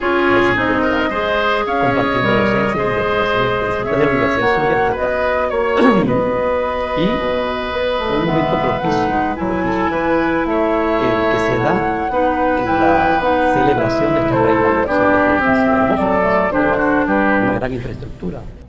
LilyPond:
<<
  \new Staff \with { instrumentName = "flute" } { \time 4/4 \tempo 4 = 109 cis''4 dis''2 f''8 dis''8~ | dis''2. e''4 | fis''4 dis''4 cis''4 dis''4~ | dis''2. e''4 |
fis''4 gis''2 e''4~ | e''4 fis''2 g''4 | fis''4 e''4 c''4 d''4 | e''4 d''4 c''4 b'4 | }
  \new Staff \with { instrumentName = "oboe" } { \time 4/4 gis'4. ais'8 c''4 cis''4~ | cis''4 c''2 cis''4~ | cis''4 b'4 cis''4 b'4~ | b'1~ |
b'4. a'8 b'4 cis''4~ | cis''2 b'2~ | b'2 a'4 g'4~ | g'4 a'4 g'8 fis'8 g'4 | }
  \new Staff \with { instrumentName = "clarinet" } { \time 4/4 f'4 dis'4 gis'2 | ais'4 gis'2. | fis'1~ | fis'2. b4 |
dis'4 e'2.~ | e'2 dis'4 e'4 | dis'4 e'2 d'4 | c'4. a8 d'2 | }
  \new Staff \with { instrumentName = "bassoon" } { \time 4/4 cis'4 c'4 gis4 cis'4 | g4 gis2 cis'4 | ais4 b4 ais4 b4~ | b4 b,4 b8 a8 gis4 |
a8 gis8 fis4 e4 a4~ | a2 b4 e4 | b4 gis4 a4 b4 | c'4 fis4 d4 g4 | }
>>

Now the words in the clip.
hace 50 años, compartiendo docencia, investigación y extensión desde la Universidad del Zulia hasta acá. y un momento propicio, propicio, el que se da en la celebración de esta reinauguración de este edificio, hermoso edificio por demás, una gran infraestructura